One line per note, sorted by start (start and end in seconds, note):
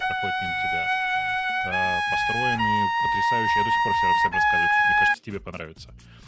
0.00 1.71 F#5
1.71 2.57 G#5
2.58 4.29 A#5
4.31 5.14 G#5